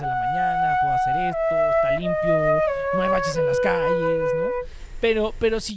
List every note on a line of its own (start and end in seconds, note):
0.00 1.32 F#5
1.32 1.98 E5
2.02 2.67 D#5
2.67 3.33 C#5
3.34 4.67 B4